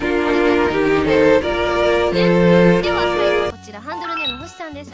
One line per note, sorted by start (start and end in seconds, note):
0.00 0.69 A#3
0.00 0.70 D4
0.00 0.71 F4
0.00 1.05 A#4
0.69 1.40 D#3
0.69 1.41 D#4
0.69 1.05 G4
1.05 1.40 A4
1.05 1.42 C5
1.41 2.11 A#3
1.41 3.50 F4
1.41 2.11 A#4
1.41 2.12 D5
2.11 2.80 F3
2.11 2.82 A4
2.11 2.82 C5
2.80 3.50 A#3
2.80 3.16 A#4
2.80 3.50 D5
3.16 3.50 G#4